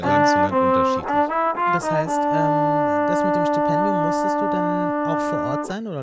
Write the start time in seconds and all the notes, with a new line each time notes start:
0.03 D4
0.50 C4
1.07 D4
1.29 E4
1.55 F4
1.81 D#4
2.06 D4